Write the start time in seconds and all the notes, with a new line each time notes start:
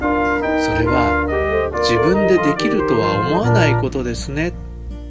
0.00 D4 F4 A#4 F5
0.40 D#4 G5
0.85 D4 F4 F5
1.27 G3 G4 D#5
1.48 A3 C5
1.72 A#3 F4 A#4 D5
1.93 A3
2.11 G3 D#4 D#5
2.35 F3 F4 A4
2.55 D#3 G4 A#4 D5
2.78 C5
2.98 F3 F4
3.22 A4
3.32 D#4
3.42 A#2 D4 F4 A#4